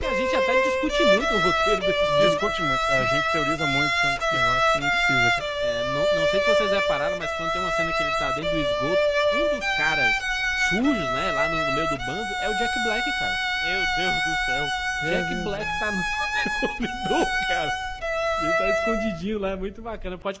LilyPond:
\new Staff \with { instrumentName = "violin" } { \time 4/4 \tempo 4 = 100 c''4. d''8 e''4 d''4 | e''2 f''4 e''4 | f''4 d''2. | e''2 d''2 |
g''4 fis''4 e''2 | fis''1~ | fis''2 gis''2 | fis''2 e''2 | }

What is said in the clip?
que a gente até discute muito o roteiro desses filmes. Discute muito. A gente teoriza muito cima desse negócio que não precisa, cara. É, não, não sei se vocês repararam, mas quando tem uma cena que ele tá dentro do esgoto, um dos caras sujos, né, lá no, no meio do bando, é o Jack Black, cara. Meu Deus do céu. Jack Black tá no Demolidor, cara. E ele tá escondidinho lá, é muito bacana. Pode